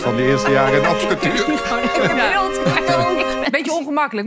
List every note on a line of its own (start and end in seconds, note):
0.00 1.17 G#3
0.00 1.16 G#4
0.00 1.15 C5
0.00 1.15 D#5
1.15 2.33 A#3
1.15 3.45 G4
1.15 2.31 C#5
1.15 2.31 F5
2.31 3.45 C4
2.31 3.45 C5
2.31 3.45 D#5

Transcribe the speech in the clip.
van die eerste jaren in de Ik heb ja. beeld, ook. Een beetje ongemakkelijk.